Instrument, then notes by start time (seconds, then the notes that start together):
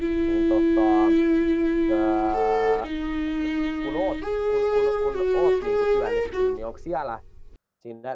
viola
0.00 E4
2.34 A4
2.84 D#4
4.21 G#4
5.14 F#4
5.61 G#4
6.06 A#4
6.33 F#4